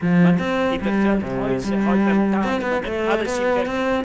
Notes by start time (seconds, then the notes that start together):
0.01 F3
0.39 C4
0.81 G3
1.22 C3
1.63 G3
2.43 C4
2.61 B3
2.85 A3
3.25 B3
3.66 C4